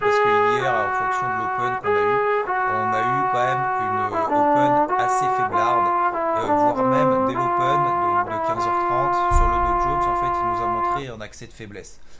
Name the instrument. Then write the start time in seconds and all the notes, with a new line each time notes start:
trombone
0.01 G#4
0.60 F#4
1.83 G#4
2.46 F#4
4.12 E4
4.29 D4
4.88 F#4
5.52 F4
6.12 E4
6.46 D4
6.74 C4
7.34 F4
8.26 E4
8.57 F4